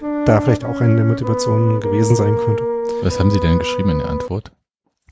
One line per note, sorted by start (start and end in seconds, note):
0.00 0.59 D4
0.59 1.21 C#4
1.21 1.81 B3
1.81 3.05 A#3
3.07 4.28 B3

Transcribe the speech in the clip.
da vielleicht auch eine der Motivationen gewesen sein könnte. Was haben Sie denn geschrieben in der Antwort?